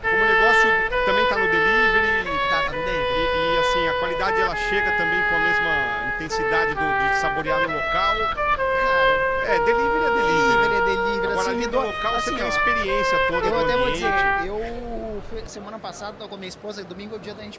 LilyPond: \new Staff \with { instrumentName = "oboe" } { \time 4/4 \tempo 4 = 133 a'2 b'4 a'4~ | a'4 cis''4 b'2~ | b'4. a'8 gis'2~ | gis'2 a'4 g'4~ |
g'8 c''8 e''4. d''8 c''4~ | c''4 ais'2.~ | ais'2 dis''4. d''8~ | d''8 c''4 b'16 a'16 b'4 g'4 | }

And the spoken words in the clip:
Como o negócio também tá no delivery. Tá, tá no David. E, e, assim, a qualidade ela chega também com a mesma intensidade do, de saborear no local. Cara, É, delivery é delivery. delivery né? é delivery. Agora assim, ali no local você assim, tem a experiência toda Eu do até vou dizer, eu semana passada tô com a minha esposa, domingo é o dia da gente